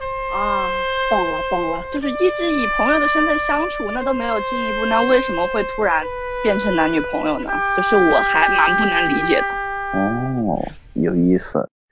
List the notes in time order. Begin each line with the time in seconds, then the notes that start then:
0.00 C5
2.02 D5
3.99 C5
6.00 B4
7.46 G4